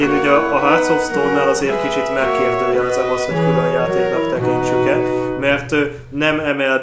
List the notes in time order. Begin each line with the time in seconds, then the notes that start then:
0.00 A#3 F#4 C#5 F#5
0.30 E4
0.57 B3 D#4 B4
1.09 F#3 C#4 A#4
1.63 G#3 G#4 B4 E5
2.18 A#3 F#4 C#5
2.73 B3 B4 D#5
3.28 E3 G#4 C#5
3.84 F#3 F#4 A#4
4.11 E4
4.37 B2 D#4 F#4 B4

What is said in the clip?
én ugye a Hearts of Stone-nál azért kicsit megkérdőjelezem azt, hogy külön játéknak tekintsük-e, mert nem emel